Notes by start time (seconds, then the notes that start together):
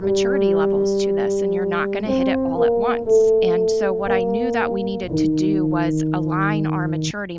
0.00 G3
2.06 C4
2.55 A#3
3.05 A3
4.05 A#3
5.09 D#3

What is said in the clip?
maturity levels to this and you're not going to hit it all at once. And so, what I knew that we needed to do was align our maturity